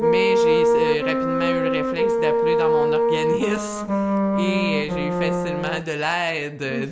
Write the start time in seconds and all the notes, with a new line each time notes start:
0.00 A#3
0.99 C4
1.96 A#3
3.39 G#3
3.87 G3
4.87 F3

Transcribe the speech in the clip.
mais j'ai euh, rapidement eu le réflexe d'appeler dans mon organisme et euh, j'ai eu facilement de l'aide Mm-hmm.